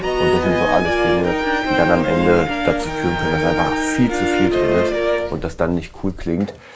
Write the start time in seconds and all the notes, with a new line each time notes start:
0.00 B3 F#4 D#5 A#5
0.42 F4 G#5
0.62 D#4
0.84 A#3 F4 D5
1.23 D#4 A#4 G5
1.43 D4
1.64 C4 C5
1.84 A#3
2.02 G#3 F5
2.47 A#3 D4 A#4
2.84 D#3 D#4 G5
3.67 D#4
4.08 D4 F4 F5
4.50 A3 C5 D#5
4.90 A#3 A#4 D5